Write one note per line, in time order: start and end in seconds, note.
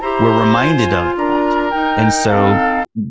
0.00 0.56 E4
0.00 0.58 G4
0.00 1.15 C5
0.00 0.56 A#5
0.56 1.13 F4
0.56 1.72 F4
0.56 1.13 G#5
1.16 1.73 D4
1.16 2.28 A#4
1.16 1.70 A#5
1.70 2.29 D#4
1.70 2.85 D#4
1.70 2.27 G5
2.27 2.85 C4
2.27 2.85 A4
2.27 2.85 F5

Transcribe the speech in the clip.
we're reminded of that. And so